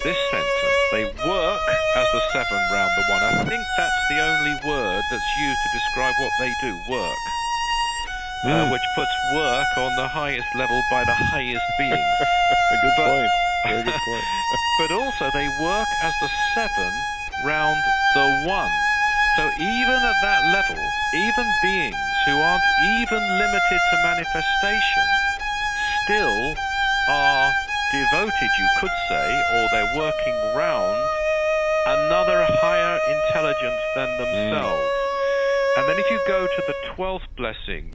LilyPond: \new Staff \with { instrumentName = "violin" } { \time 4/4 \tempo 4 = 52 cis''4 dis''4 f''4 fis''4 | gis''2 ais''4 fis''4~ | fis''4 gis''4 f''2 | ais''4 gis''2 g''4 |
gis''4 g''4 gis''4 g''4 | f''4 g''4 gis''4 g''4 | gis''8 g''8 f''4 dis''2~ | dis''2 cis''2 | }